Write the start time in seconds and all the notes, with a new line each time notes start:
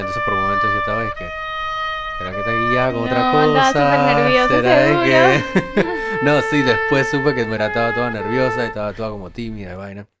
0.00 D5
1.15 D#5
2.31 D5
2.88 D#5
4.07 D5
4.64 C5
5.82 A4
7.56 G#4
8.18 A4